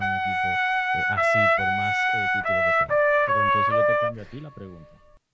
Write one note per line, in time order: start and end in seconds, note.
0.00 1.16 F#5
1.16 1.58 E5
1.58 2.43 F#5
2.44 2.87 E5
2.89 3.27 D5
3.27 3.70 C#5
3.71 4.13 D5